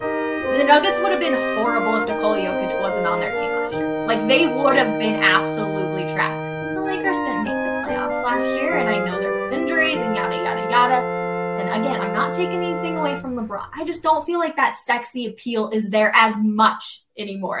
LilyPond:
<<
  \new Staff \with { instrumentName = "trumpet" } { \time 4/4 \tempo 4 = 145 dis''2 d''4 dis''4 | f''4 g''2 f''4~ | f''4 g''2.~ | g''1~ |
g''8 gis''8 ais''4 gis''4 g''8 f''8 | dis''4 f''4 d''4 e''4 | f''1~ | f''1 | }
  \new Staff \with { instrumentName = "horn" } { \time 4/4 ais'4 c''4 d''4 c''4 | ais'2 c''2 | ais'1~ | ais'1~ |
ais'2 c''4 d''4 | c''2 b'4 c''4~ | c''1~ | c''1 | }
  \new Staff \with { instrumentName = "trombone" } { \time 4/4 g'1 | f'4 dis'2. | d'4 dis'2.~ | dis'1~ |
dis'4 f'4 dis'4 d'4 | g'4 gis'4 g'2 | a'1~ | a'1 | }
  \new Staff \with { instrumentName = "tuba" } { \time 4/4 dis'4 c'4 b4 c'4 | d'4 dis'8 d'8 c'8 ais8 gis4 | ais4 dis2.~ | dis1 |
dis'4 d'4 c'4 b4 | c'4 f4 g4 c'4 | f1~ | f1 | }
>>